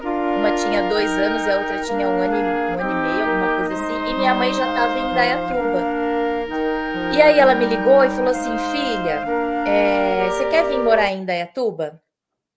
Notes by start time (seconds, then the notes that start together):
0.00 D4 F4 A#4 F5
0.93 D#4 G5
1.86 A#3 D4 F5
2.30 G#4
2.78 C4 D#4 G4 D#5
3.23 A#3
3.69 G#3 C5
4.15 G3
4.61 G#3 F5
5.11 F3
5.55 A#3 D4 A#4
6.46 D#3 D#4 G5
6.93 F3
7.37 G3
8.31 G#3 C5 F5
9.22 A#3 D4 A#4
10.16 G4 D5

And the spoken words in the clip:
Uma tinha dois anos e a outra tinha um ano e, um ano e meio, alguma coisa assim. E minha mãe já estava em Indaiatuba. E aí ela me ligou e falou assim: filha, é, você quer vir morar em Indaiatuba?